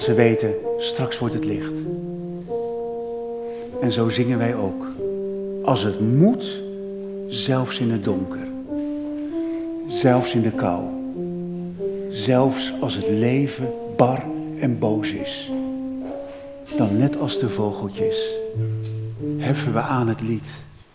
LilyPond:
\new Staff \with { instrumentName = "tuba" } { \time 4/4 \tempo 4 = 97 a4 ais4 dis4 f4 | ais2 b4 c'4 | g1~ | g4 c'4 d'4 e'4 |
f'4 c'4 f4 g4 | c'4 a4 ais4 dis4 | dis'8 cis'8 c'4 cis'4 d'4 | g4 a4 a,4 d4 | }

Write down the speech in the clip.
ze weten, straks wordt het licht. En zo zingen wij ook. Als het moet, zelfs in het donker. Zelfs in de kou. Zelfs als het leven bar en boos is. Dan net als de vogeltjes heffen we aan het lied.